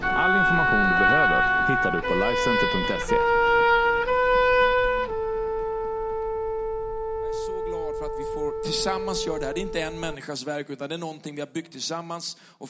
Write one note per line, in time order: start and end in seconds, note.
0.01 2.02 F#4
2.02 3.04 B4
3.07 4.06 A#4
4.06 5.08 B4
5.08 10.15 A4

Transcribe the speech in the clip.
All information du behöver hittar du på lifecenter.se. Jag är så glad för att vi får tillsammans göra det här. Det är inte en människas verk, utan det är någonting vi har byggt tillsammans och